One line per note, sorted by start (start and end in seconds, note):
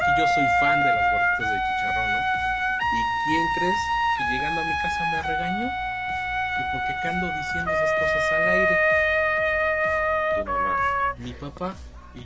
0.00 1.40 F5
1.40 2.79 F#5
2.79 4.17 A#5
4.17 5.22 G#5
5.23 7.66 F#5
7.66 10.45 D#5
10.46 11.16 C#5